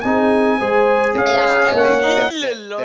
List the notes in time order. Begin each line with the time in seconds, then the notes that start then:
0.00 C4 D#4 G#4 G#5
0.57 G#3 G#4 C5
1.14 C#4 C#5 F5
1.73 A#3 C#4 F#5
2.02 D#4